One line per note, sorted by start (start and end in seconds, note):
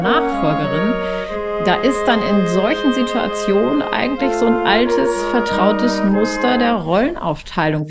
0.00 0.32 A#3
0.00 0.67 C#4
0.00 1.28 C#5
0.00 0.31 F#5
0.31 0.61 G#3
0.31 0.63 F5
0.61 1.26 F#3
0.61 1.29 A#4
0.61 4.16 D#5
1.28 4.18 G#3
1.28 4.19 G#4
1.28 4.83 C5
4.16 4.83 A3
4.16 5.48 F4
4.16 4.80 F5
4.83 5.15 A#3
4.83 6.11 A#4
4.83 5.45 C#5
5.15 5.47 G#3
5.45 6.14 G3
5.45 6.77 D#4
5.45 6.10 D#5
6.11 6.79 G#3
6.11 6.76 G#4
6.11 6.77 C5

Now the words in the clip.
Nachfolgerinnen, da ist dann in solchen Situationen eigentlich so ein altes, vertrautes Muster der Rollenaufteilung